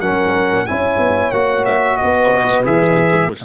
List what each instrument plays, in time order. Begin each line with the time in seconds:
0.00 tuba F#3, trombone C#4, horn A#4, trumpet F#5
0.66 tuba C#4, trombone E4, horn C#5, trumpet G#5
0.98 tuba B3
1.31 tuba A#3, trombone F#4, trumpet F#5
1.64 trumpet E5
1.97 tuba B3, horn B4, trumpet D#5
2.64 tuba E3, trombone G#4, trumpet E5